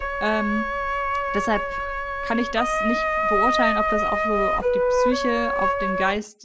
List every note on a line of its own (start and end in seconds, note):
0.00 2.55 C#5
2.55 4.60 D#5
4.61 5.10 B4
5.10 6.13 C#5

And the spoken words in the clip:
Ähm, deshalb kann ich das nicht beurteilen, ob das auch so auf die Psyche, auf den Geist